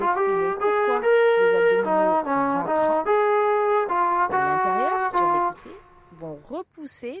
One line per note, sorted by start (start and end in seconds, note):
0.00 0.16 F4
0.16 0.57 G4
0.60 1.01 G#4
1.02 1.84 A#4
1.84 2.24 D#4
2.24 2.65 C#4
2.66 3.05 D#4
3.05 3.87 G#4
3.88 4.29 F4
4.32 5.13 F#4
5.13 5.54 F4